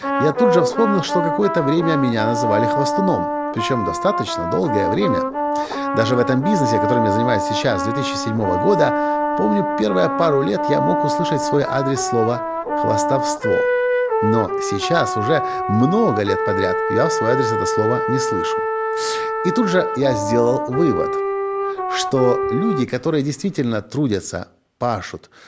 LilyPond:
\new Staff \with { instrumentName = "trombone" } { \time 4/4 \tempo 4 = 84 cis'8 b8 cis'8 d'8 e'8 cis'8 d'4~ | d'4 f'4 e'8 d'8 c'8 d'8 | cis'4 d'4.~ d'16 cis'4 d'16~ | d'4.~ d'16 cis'4 d'4~ d'16~ |
d'16 e'8 fis'8 e'8 d'4 b'4 a'16~ | a'16 g'8 fis'2 a'4~ a'16~ | a'1 | d'4 g'4. fis'8 g'4 | }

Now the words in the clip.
я тут же вспомнил, что какое-то время меня называли хвостуном, причем достаточно долгое время– даже в этом бизнесе, которым я занимаюсь сейчас, с 2007 года, помню, первые пару лет я мог услышать свой адрес слова «хвастовство». Но сейчас, уже много лет подряд, я в свой адрес это слово не слышу. И тут же я сделал вывод, что люди, которые действительно трудятся, пашут,